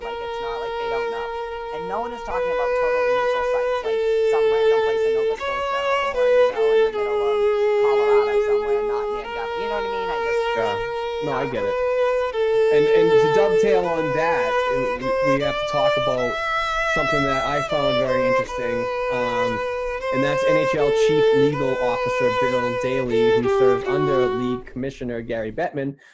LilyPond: \new Staff \with { instrumentName = "violin" } { \time 4/4 \tempo 4 = 78 ais'2. b'4~ | b'4 a'2 cis''4 | b'8 a'8 gis'2. | ais'2. b'4 |
a'2 b'4. c''8 | d''4 e''2 d''8 c''8 | b'2 c''4 a'4 | b'2 a'8 g'8 fis'4 | }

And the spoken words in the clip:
Like it's not like they don't know. And no one is talking about totally neutral sites, like some random place in Nova Scotia or you know in the middle of Colorado somewhere, not near Denver. You know what I mean? I just Yeah. No, I get it. And and to dovetail on that, it, we, we have to talk about something that I found very interesting. Um, and that's NHL Chief Legal Officer Bill Daly, who serves under League Commissioner Gary Bettman,